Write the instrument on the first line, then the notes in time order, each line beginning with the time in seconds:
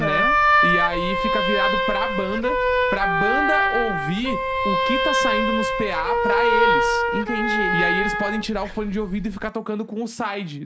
oboe
0.00 D5
0.90 C5
2.42 B4
2.99 G4
4.24 C5
6.04 A#4
7.26 G#4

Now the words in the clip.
né? E aí fica virado pra banda, pra banda ouvir o que tá saindo nos PA pra eles. Entendi. E aí eles podem tirar o fone de ouvido e ficar tocando com o side.